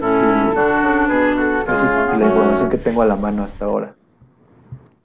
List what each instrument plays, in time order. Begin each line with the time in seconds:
0.00 bassoon A2, clarinet C#4, oboe E4, flute A4
0.54 bassoon D3, clarinet D4, oboe F#4
0.81 bassoon C#3
1.07 bassoon B2, oboe G#4, flute B4
1.36 oboe F#4, flute A4
1.65 bassoon C#3, clarinet G#3, oboe F4, flute G#4
1.93 clarinet A3
2.05 clarinet B3
2.18 bassoon F#2, clarinet A3, oboe C#4, flute F#4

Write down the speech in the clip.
y esa es la información que tengo a la mano hasta ahora.